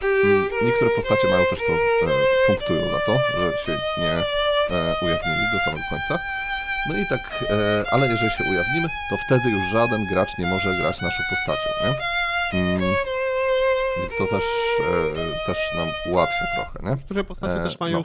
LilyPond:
\new Staff \with { instrumentName = "violin" } { \time 4/4 \tempo 4 = 115 g'4 ais'4 c''4 ais'4 | c''4 d''2 dis''4 | d''4 dis''4 f''4 g''4~ | g''2 dis''4 f''4 |
g''4 gis''2. | f''4 fis''4 dis''4 f''4 | dis''8 cis''8 c''2 ais'4~ | ais'4 dis''2 f''4 | }